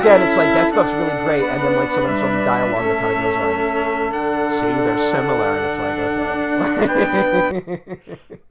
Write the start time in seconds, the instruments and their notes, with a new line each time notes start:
0.00 bassoon C#4, cello E4, saxophone A4, trumpet E5
0.71 cello D4, bassoon D4, trumpet F#5
1.38 bassoon B3, saxophone B4
2.07 bassoon G3, trumpet E5
2.75 bassoon A3, cello C#4, saxophone A4
4.11 bassoon D3, cello D4, trumpet F#5
6.16 bassoon D4
6.85 bassoon B3, saxophone B4, trumpet G5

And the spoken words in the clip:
again, it's like that stuff's really great, and then like sometimes there'll be dialogue that kind of goes like, "See, they're similar," and it's like, okay, I